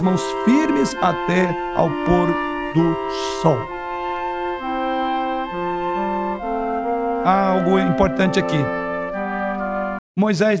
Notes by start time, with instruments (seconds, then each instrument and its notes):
0.00 bassoon E4, clarinet G4, oboe C5, flute A#5
0.92 bassoon F4, clarinet F4, flute A5
1.83 bassoon D4, oboe D5, flute A#5
2.74 bassoon E4, clarinet G4, oboe C5
3.66 bassoon F4, clarinet F4, flute A5
4.57 bassoon C4, clarinet E4, flute G5
5.45 bassoon F3, clarinet F4, flute A5
5.94 bassoon G3
6.37 bassoon A3, clarinet C4, flute F5
6.82 bassoon A#3
7.29 bassoon C4, oboe G4, flute E5
8.18 bassoon F3, oboe A4, flute D5
9.11 bassoon G3, clarinet B3, oboe G4
9.58 oboe F4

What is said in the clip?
mãos firmes até ao pôr do sol. Há algo importante aqui. Moisés